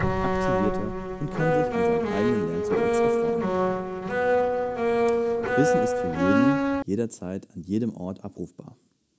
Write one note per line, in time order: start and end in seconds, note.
0.00 1.35 F#3
1.38 1.71 B3
1.71 2.03 A#3
2.03 2.71 G#3
2.76 3.41 A#3
3.41 4.08 F#3
4.08 4.76 B3
4.76 5.44 A#3
5.46 6.14 B3
6.15 6.82 C#4